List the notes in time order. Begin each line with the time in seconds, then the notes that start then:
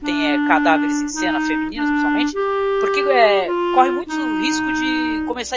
0.02 D4
1.13 D#4
1.75 D4
2.32 G4
3.45 F4
4.06 D#4